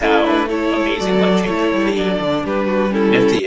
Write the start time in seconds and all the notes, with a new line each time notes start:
0.01 A3 C#4 E4 A4
0.24 D4 B4
0.48 E4 A4 C#5
0.97 F#3 F#4 D5
1.44 A3 E4 C#5
1.72 G3
1.94 F#3 D4 D5
2.19 D3
2.43 G3 G4 B4
2.66 F#4
2.89 C#4 E4 A4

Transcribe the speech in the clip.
how amazing life changing the Nifty